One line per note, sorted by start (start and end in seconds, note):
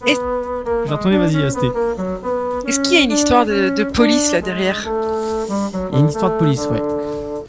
0.00 0.64 B3
0.64 0.86 A#3
0.86 1.08 G#3
1.09 1.31 D4
1.32 1.53 C#4
1.53 1.73 B3
1.73 1.95 A#3
1.96 2.18 F#3
2.22 2.63 B3
2.63 3.07 C#4
3.08 3.47 D4
3.47 3.91 C#4
3.97 4.40 D4
4.40 4.83 G#3
4.83 5.48 A3
5.48 5.70 G3
5.72 5.90 F#3
5.90 6.12 D3
6.13 6.54 A3
6.54 7.42 D3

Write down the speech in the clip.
Est- Je vais retourner, vas-y, Sté. Est-ce qu'il y a une histoire de, de police là derrière? Il y a une histoire de police, ouais.